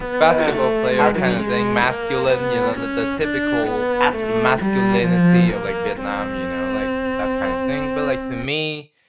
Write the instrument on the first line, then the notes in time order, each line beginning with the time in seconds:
cello
0.00 B3
0.47 A3
0.92 G#3
1.16 F#3
1.36 G#3
1.84 A#3
2.28 B3
2.75 C#4
3.21 D4
3.66 B3
4.12 A3
4.61 G3
5.02 F3
5.51 A#3
5.96 C4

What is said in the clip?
Basketball player kind of thing, masculine. You know, the, the typical athlete. masculinity of Mm. like Vietnam, you know, like that kind of thing. But like to me,